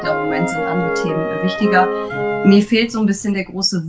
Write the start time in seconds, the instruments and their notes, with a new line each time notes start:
0.00 tuba C#4, trombone F4, horn G#4, trumpet F5
0.28 tuba C4, trombone D#4
0.54 tuba A#3, trombone C#4, horn A#4
0.81 tuba G#3
1.05 tuba F#3, trumpet D#5
1.56 tuba G#3, trombone C4, horn G#4
2.09 tuba C#3, trombone G#3, trumpet F5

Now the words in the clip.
glaube, im Moment sind andere Themen äh, wichtiger. Mir fehlt so ein bisschen der große